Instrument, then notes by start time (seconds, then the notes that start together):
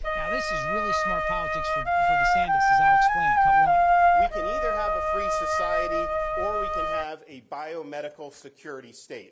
flute
0.03 D#5
1.85 F5
2.46 G5
3.08 G#5
3.36 G5
3.66 F5
4.30 D#5